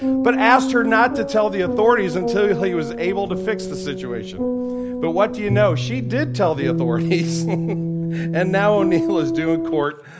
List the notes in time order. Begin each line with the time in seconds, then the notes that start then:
0.00 C4
1.10 C#4
1.65 B3
2.20 A#3
3.28 F#3
4.37 B3
5.48 B2
6.57 E3
8.76 E4